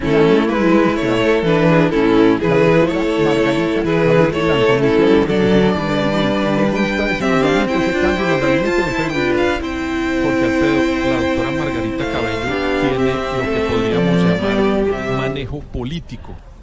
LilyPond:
<<
  \new Staff \with { instrumentName = "violin" } { \time 4/4 \tempo 4 = 125 a'4 b'4 cis''4 b'4 | a'4 b'4 cis''2 | b'4 cis''4 a'4 d''4~ | d''2 g''4 e''8 f''8 |
g''2 a''4 g''8 f''8 | g''1~ | g''4 f''2 e''4~ | e''4 d''2 e''4 | }
  \new Staff \with { instrumentName = "violin" } { \time 4/4 e'2~ e'8 a'4 gis'8 | e'4 gis'4 a'2 | gis'4 a'4 e'4 a'4 | b'2. g'4 |
c''2. b'4 | c''1~ | c''2 g'2 | a'2 g'2 | }
  \new Staff \with { instrumentName = "viola" } { \time 4/4 cis'4 e'2 d'4 | cis'4 e'2.~ | e'2 cis'4 d'4~ | d'2. c'8 d'8 |
e'8 f'8 g'8 e'8 f'8 e'8 f'4 | e'1~ | e'2 d'4 c'4~ | c'2 b4 g4 | }
  \new Staff \with { instrumentName = "cello" } { \time 4/4 a4 gis4 a4 e4 | a,4 e4 a2 | e4 a4. g8 fis4 | g2. c'4~ |
c'8 d'8 e'8 c'8 f'8 e'8 d'4 | c'1~ | c'4 a4 b4 c'4 | a4 f4 g4 c4 | }
>>